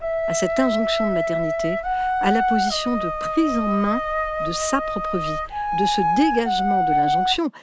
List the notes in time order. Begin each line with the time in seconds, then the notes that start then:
0.00 E5
1.83 F#5
2.70 D#5
5.50 G#5
6.42 F#5